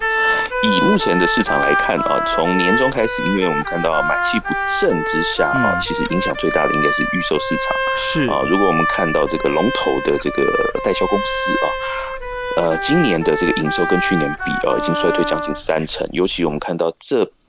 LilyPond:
\new Staff \with { instrumentName = "oboe" } { \time 4/4 \tempo 4 = 123 a'4 b'4 a'4 g'4 | e'4 a'4 b'4 a'8 g'8 | f'4 g'4 a'4 f'4 | ais'8 c''8 d''2 c''4~ |
c''4 d''2 c''4~ | c''4 d''4 c''2~ | c''4 b'4 g'4 a'4 | g'4. fis'8 d'2 | }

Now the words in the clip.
以目前的市场来看啊，从年中开始，因为我们看到买气不振之下啊，其实影响最大的应该是预售市场。是啊，如果我们看到这个龙头的这个代销公司啊，呃，今年的这个营收跟去年比啊，已经衰退将近三成。尤其我们看到这